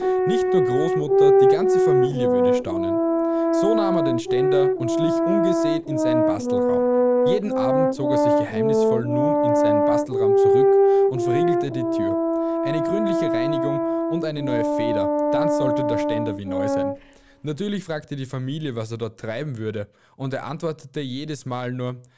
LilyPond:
\new Staff \with { instrumentName = "horn" } { \time 4/4 \tempo 4 = 113 fis'2 g'4 fis'4 | b4 e'2. | fis'4 e'2 dis'4 | b2 c'4 d'4 |
a4 d'2 g'4~ | g'4 f'4 e'2~ | e'2. d'4~ | d'2. cis'4 | }